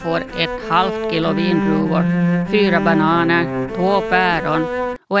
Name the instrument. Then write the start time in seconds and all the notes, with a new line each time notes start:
cello
0.00 C4
0.30 B3
0.60 A3
1.25 G3
1.84 F3
2.45 G3
3.09 C3
3.68 A3
4.36 B3